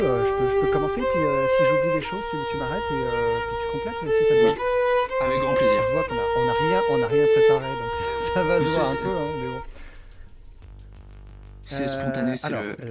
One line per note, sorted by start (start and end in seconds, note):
0.00 0.99 G4
0.99 2.01 C5
2.03 4.05 A#4
4.05 4.56 A4
4.58 5.08 B4
5.09 6.08 C5
6.08 7.10 A#4
7.10 7.60 A4
7.61 9.64 A#4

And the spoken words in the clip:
Euh, je, peux, je peux commencer, puis euh, si j'oublie des choses, tu, tu m'arrêtes et puis tu complètes si ça te oui. Avec grand plaisir. Ça se voit qu'on a, on a, rien, on a rien préparé, donc ça va se voir un peu, hein, mais bon. C'est spontané, c'est